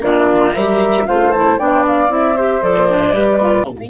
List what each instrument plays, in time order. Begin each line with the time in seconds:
0.00 bassoon A#3, clarinet D4, flute F4 D5
0.54 bassoon G3, clarinet G4, flute A#4 E5
1.06 bassoon A3, clarinet F4, flute C5 F5
1.31 clarinet E4, flute A5
1.58 bassoon B3, clarinet D4, flute D5 G5
1.87 flute F5
2.08 bassoon C4, clarinet E4, flute E5
2.36 clarinet G4, flute C5
2.61 bassoon F3, clarinet A4, flute D5
2.89 clarinet D4
3.12 bassoon G3, clarinet G4, flute B4
3.41 clarinet F4